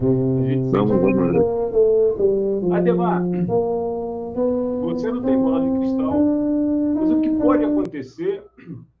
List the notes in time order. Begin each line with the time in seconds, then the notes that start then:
0.00 C3
0.89 C4
1.33 A#3
1.72 A3
2.17 G3
2.61 F3
3.48 A#3
4.35 B3
5.23 C4
6.10 D4
6.95 D#4
7.39 D4